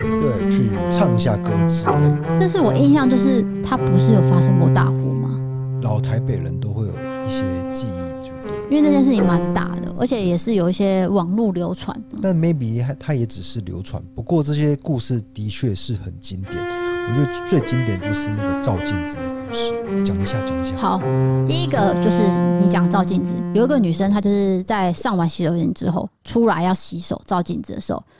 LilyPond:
\new Staff \with { instrumentName = "double bass" } { \time 4/4 \tempo 4 = 80 a8 g8 f4 e8 d8 e8 c8 | g4 c2.~ | c4~ c16 c'2 gis8 g16~ | g16 f4 c'2~ c'8.~ |
c'1~ | c'2 f'4. e'8 | d'8 cis'8 d'8 c'8 ais8 g8 c'4 | c4 f2. | }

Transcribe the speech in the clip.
对，去唱一下歌之类的。但是我印象就是，他不是有发生过大火吗？老台北人都会有一些记忆，就对了。因为那件事情蛮大的，而且也是有一些网络流传。但 maybe 他也只是流传，不过这些故事的确是很经典。我觉得最经典就是那个照镜子的故事，讲一下，讲一下。好。第一个就是你讲照镜子，有一个女生，她就是在上完洗手间之后出来要洗手照镜子的时候，